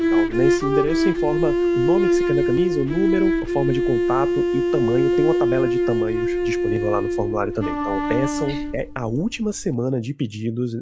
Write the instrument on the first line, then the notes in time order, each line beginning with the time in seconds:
viola
0.00 E4
0.32 F4
0.60 G4
0.87 E4
1.15 F4
2.88 E4
3.46 F4
7.60 D4